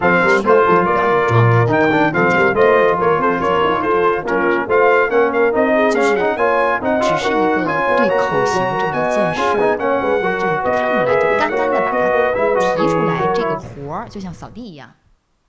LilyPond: <<
  \new Staff \with { instrumentName = "trumpet" } { \time 4/4 \tempo 4 = 141 f''4 c''4 d''2 | g''4 f''4 dis''4 cis''8 c''8 | cis''4 c''4 ais'4 f''4 | fis''8 f''8 dis''4 f''8 fis''8 gis''4 |
fis''2 gis''4 ais''4~ | ais''4 gis''2 fis''4~ | fis''4 dis''4 e''4 fis''8 e''8 | dis''4 e''8 dis''8 cis''2 | }
  \new Staff \with { instrumentName = "horn" } { \time 4/4 a'8 ais'8 c''8 a'8 ais'2~ | ais'4 a'8 ais'8 c''4 ais'8 a'8 | ais'4 a'4 f'4 c''4 | ais'4. gis'4. cis''4 |
dis''4 ais'4 cis''4. b'8 | cis''8 ais'8 dis''4 gis'4 cis''8 b'8 | ais'4 b'2 cis''4 | b'2. ais'4 | }
  \new Staff \with { instrumentName = "trombone" } { \time 4/4 c'4 f'2. | dis'8 d'8 c'4 f'2~ | f'2 cis'4 f'4 | cis'4 dis'4 cis'8 dis'8 f'4 |
dis'8 f'8 fis'4 f'4 fis'4~ | fis'2 f'8 dis'8 cis'4 | fis'2 gis'4 fis'4~ | fis'4 e'8 fis'8 gis'4 fis'8 e'8 | }
  \new Staff \with { instrumentName = "tuba" } { \time 4/4 f8 g8 a8 f8 ais4 ais,4 | dis4 f8 g8 a4 ais8 c'8 | cis'8 dis'8 f'4 ais4 a4 | ais4 c'4 cis'4 ais4 |
c'8 cis'8 dis'4 cis'8 b8 ais8 gis8 | fis4 b4 cis'8 b8 ais8 gis8 | fis4 b4 ais8 gis8 ais4 | b8 ais8 gis8 fis8 e4 fis4 | }
>>